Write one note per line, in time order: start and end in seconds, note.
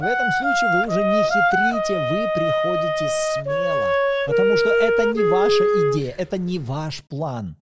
0.00 0.42 F#5
0.42 0.85 F5
0.86 1.29 D#5
1.30 1.51 F5
1.51 1.71 F#5
1.71 3.43 D#5
3.44 4.28 C#5
4.28 5.14 A#4
5.14 6.00 G#4